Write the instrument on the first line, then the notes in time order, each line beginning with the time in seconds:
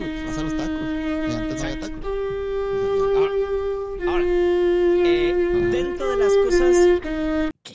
viola
0.00 D#4
2.02 G4
3.99 F4
6.00 G4
6.48 F4
7.04 D#4